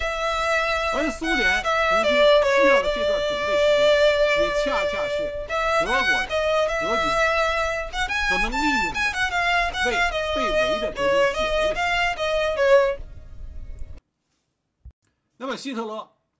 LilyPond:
\new Staff \with { instrumentName = "violin" } { \time 4/4 \tempo 4 = 148 e''2. fis''4 | e''4 d''4 cis''4 d''4~ | d''1~ | d''4. e''4 fis''4 dis''8~ |
dis''8 e''2. fis''8 | gis''4 a''4 gis''8 fis''8 f''4 | fis''8 f''8 dis''2 cis''4 | dis''4 f''4 dis''4 cis''4 | }